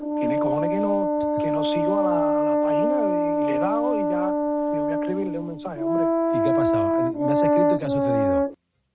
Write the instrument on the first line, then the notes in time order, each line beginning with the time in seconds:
horn
0.00 D4
5.76 E4
7.13 D4
7.79 C#4